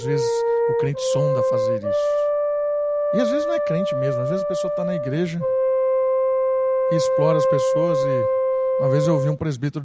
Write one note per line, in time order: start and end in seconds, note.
0.00 0.90 A#4
0.93 1.82 C5
1.82 5.39 D5
5.39 9.39 C5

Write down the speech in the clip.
vezes o crente sonda fazer isso. E às vezes não é crente mesmo, às vezes a pessoa está na igreja e explora as pessoas. E uma vez eu ouvi um presbítero